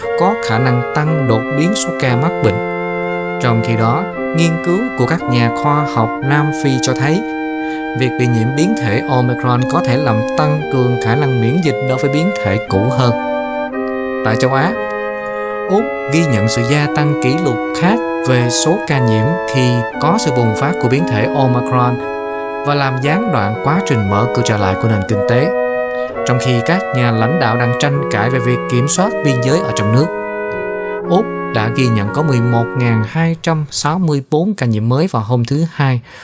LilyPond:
<<
  \new Staff \with { instrumentName = "trumpet" } { \time 4/4 \tempo 4 = 58 f''4 e''4 f''2 | e''4 f''4 g''2~ | g''4~ g''16 gis''4 g''4 f''8.~ | f''16 g''4 dis''2 e''8.~ |
e''16 fis''4 gis''4 a''4 fis''8.~ | fis''16 gis''2 fis''4.~ fis''16~ | fis''16 dis''4 e''4 dis''8. cis''4 | dis''8 cis''8 b'4 cis''4 ais'4 | }
  \new Staff \with { instrumentName = "horn" } { \time 4/4 cis''4 c''2.~ | c''4 ais'2.~ | ais'4~ ais'16 c''4 g'4 c''8.~ | c''16 d''4 c''2 cis''8.~ |
cis''16 b'2 cis''4 b'8 a'16~ | a'16 gis'2 cis''8 ais'8 b'8 cis''16~ | cis''16 dis''4 cis''4 b'4.~ b'16 | ais'4 gis'2 fis'4 | }
  \new Staff \with { instrumentName = "trombone" } { \time 4/4 ais'8 gis'8 g'4 a'2 | g'4 f'4 dis'2~ | dis'1~ | dis'16 d'4 g'4 gis'4.~ gis'16~ |
gis'16 fis'4 e'8 dis'8 e'4 d'8.~ | d'16 dis'4 e'4 fis'8 e'8 dis'8 cis'16~ | cis'16 b4 fis'4.~ fis'16 gis'4 | dis'2 cis'2 | }
  \new Staff \with { instrumentName = "tuba" } { \time 4/4 ais4 c'4 f2 | c'4 d'4 dis'2~ | dis'16 d'4 c'4 ais4 gis8.~ | gis16 b4 c'4 gis4 cis'8.~ |
cis'16 dis'4 e'4 a4 b8.~ | b16 c'4 cis'4 ais8 fis8 gis8 ais16~ | ais16 b4 ais4 b8. f4 | g4 gis8 fis8 f4 fis4 | }
>>